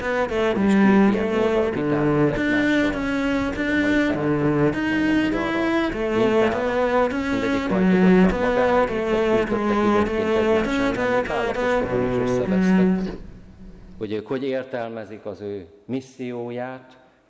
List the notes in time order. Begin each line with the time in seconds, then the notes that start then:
0.00 B3
0.29 A3
0.55 G3
1.13 A3
1.75 D3
2.36 D4
2.93 C#4
3.56 D4
4.14 D3
4.73 D#4
5.32 E4
5.93 A3
6.52 B3
7.10 C#4
7.70 F#3
8.30 B3
8.88 A3
9.48 G#3
10.06 A3
10.65 C#4
10.95 B3
11.26 A#3
11.55 B3
11.84 B2
12.46 F#3